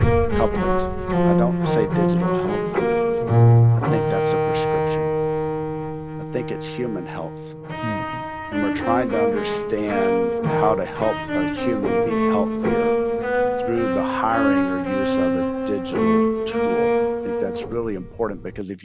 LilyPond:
\new Staff \with { instrumentName = "double bass" } { \time 4/4 \tempo 4 = 109 ais8 gis8 fis4 f4 dis8 f8 | fis8 gis8 ais4 ais,4 dis4~ | dis1~ | dis2 dis'4. d'8 |
c'8 ais8 gis4 ais4 dis4 | dis'8 d'8 c'8 ais8 a4 ais4 | b4 c'4 cis'4 c'4~ | c'4 a4 ais2 | }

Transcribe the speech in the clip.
couple things. I don't say digital health. Mm. I think that's a prescription. I think it's human health. Mm-hmm. And we're trying to understand how to help a human be healthier through the hiring or use of a digital tool think that's really important because if